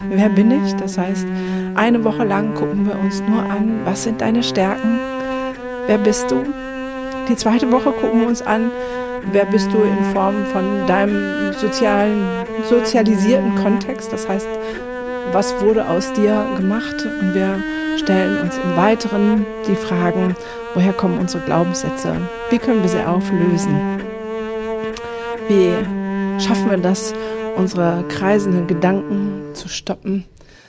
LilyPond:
\new Staff \with { instrumentName = "cello" } { \time 4/4 \tempo 4 = 65 g4 fis4 d4 g4 | c4 c'4 b4 c'4 | a4 b4 g4 c'4 | d'8 c'8 ais8 a8 g4 a4 |
b4 c'4 d'4 dis'8 d'8 | c'8 ais8 a4 ais4 c'4 | ais8 a8 g4 a4 ais8 a8 | g4 a4 d2 | }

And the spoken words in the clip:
Wer bin ich? Das heißt, eine Woche lang gucken wir uns nur an, was sind deine Stärken? Wer bist du? Die zweite Woche gucken wir uns an, wer bist du in Form von deinem sozialen, sozialisierten Kontext. Das heißt, was wurde aus dir gemacht? Und wir stellen uns im Weiteren die Fragen, woher kommen unsere Glaubenssätze? Wie können wir sie auflösen? Wie schaffen wir das, unsere kreisenden Gedanken zu stoppen?